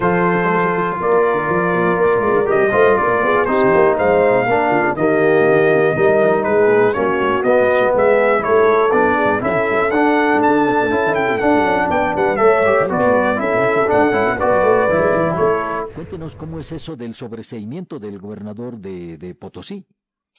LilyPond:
<<
  \new Staff \with { instrumentName = "trumpet" } { \time 4/4 \tempo 4 = 121 c''2 d''2~ | d''4 dis''4 d''4 c''4 | f''2 dis''2~ | dis''4 b'4 cis''4 dis''4 |
e''4 cis''4 d''4 e''4 | fis''4 a''4. g''8 fis''4 | g''8 fis''8 e''4 d''4 e''4 | fis''4 d''2 cis''4 | }
  \new Staff \with { instrumentName = "horn" } { \time 4/4 a'2 ais'2~ | ais'4. c''8 ais'8 gis'8 g'4 | c''4 ais'8 f'8 g'2 | ais'4 gis'4 fis'2 |
gis'4 a'4. gis'8 a'4~ | a'1 | d''8 b'8 cis''4 b'4 a'4~ | a'4 b'2 a'4 | }
  \new Staff \with { instrumentName = "trombone" } { \time 4/4 f'1~ | f'4 g'8 f'4. dis'4~ | dis'4 d'4 ais2 | dis'2 cis'4 b4~ |
b4 e'4 d'4 e'4 | d'2 e'4 d'4~ | d'4 a'8 g'8 fis'4 e'4 | d'8 e'8 fis'4 e'2 | }
  \new Staff \with { instrumentName = "tuba" } { \time 4/4 f2 ais4 f4 | ais8 gis8 g8 a8 ais8 b8 c'8 ais8 | gis4 ais4 dis2 | g4 gis4 ais4 b4 |
gis4 a4 b4 cis'4 | d'2 cis'4 d'8 cis'8 | b8 g8 a4 b4 cis'4 | d'8 cis'8 b8 a8 e16 gis16 e8 a4 | }
>>